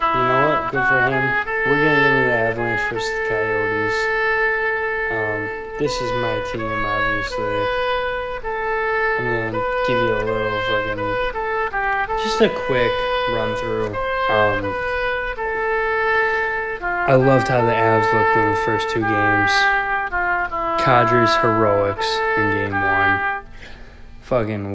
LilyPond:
\new Staff \with { instrumentName = "oboe" } { \time 4/4 \tempo 4 = 82 e'4 fis'8 gis'8 a'4. gis'8 | a'1 | b'4 cis''4 b'4. a'8~ | a'4 b'4 c''4 b'8 a'8 |
g'8 a'8 b'2 c''4 | b'4 a'2 f'8 g'8 | a'2 g'4. f'8 | e'2 a'4 g'4 | }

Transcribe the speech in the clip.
you know what? Good for him. We're gonna get into the Avalanche versus the Coyotes. Um, this is my team, obviously. I'm gonna give you a little fucking, just a quick run through. Um, I loved how the Avs looked in the first two games. Kadri's heroics in game one. Fucking